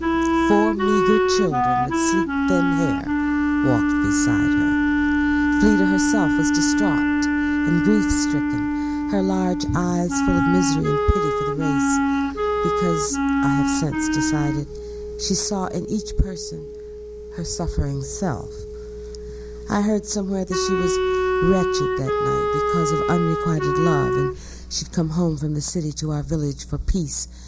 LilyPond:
\new Staff \with { instrumentName = "clarinet" } { \time 4/4 \tempo 4 = 79 e'4 fis'4 b8 e'8 cis'4 | d'1~ | d'1~ | d'4~ d'16 cis'4 gis'4 cis'8.~ |
cis'16 gis'4 cis'4 dis'4 gis'8.~ | gis'1~ | gis'2. fis'4~ | fis'4 gis'2 fis'4 | }